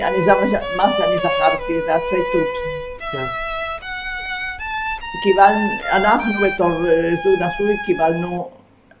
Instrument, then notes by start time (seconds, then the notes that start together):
violin
0.00 B4
0.60 C#5
0.79 D5
1.18 C#5
1.58 B4
3.00 E5
3.81 F#5
4.59 A5
5.00 A#5
5.40 A5
5.81 F5
6.18 G5
6.61 G#5